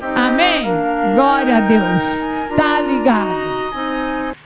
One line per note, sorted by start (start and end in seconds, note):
0.00 0.62 C4
0.00 0.63 D#4
0.00 0.62 G4
0.00 0.62 D#5
0.62 1.24 A#3
0.62 1.23 D4
0.62 3.10 A#4
0.62 1.22 F5
1.22 2.47 D#4
1.22 2.48 D#4
1.22 2.15 G5
2.19 2.48 G#5
2.48 3.10 D4
2.48 3.09 F4
2.48 3.71 A#5
3.09 3.73 D#4
3.09 3.71 F#4
3.09 4.33 D#5
3.71 4.33 C4
3.71 4.33 D#4
3.71 4.32 G#5